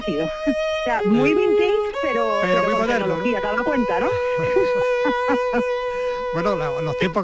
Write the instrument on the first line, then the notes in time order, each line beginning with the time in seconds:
violin
0.00 D#5
0.98 G#4
1.93 C#5
2.85 B4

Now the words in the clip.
sido. sea, muy vintage, pero, Pero muy con moderno, tecnología, ¿te has dado cuenta, no? Bueno, los tiempos